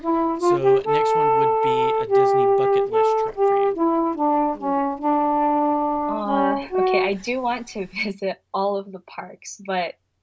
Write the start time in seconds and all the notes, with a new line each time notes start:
0.00 E4
0.38 F4
0.60 G4
0.84 A4
2.06 G4
2.89 A4
3.34 G4
3.73 E4
4.15 D4
4.57 C#4
4.98 D4
6.23 C#4
6.69 F#4